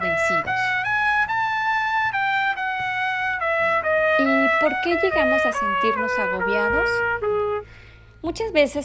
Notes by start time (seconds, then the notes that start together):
0.00 E5
0.46 F#5
0.84 G#5
1.28 A5
2.12 G5
2.56 F#5
3.40 E5
3.83 D#5
4.25 E5
4.66 F#5
4.90 E5
5.10 D#5
5.53 C#5
5.96 B4
6.40 A#4
7.21 G#4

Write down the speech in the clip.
vencidos. ¿Y por qué llegamos a sentirnos agobiados? Muchas veces